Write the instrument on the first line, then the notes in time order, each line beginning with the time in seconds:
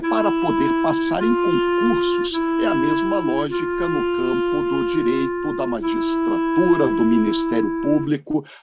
clarinet
0.00 E4
1.17 F4
2.30 E4
3.48 F4
5.79 E4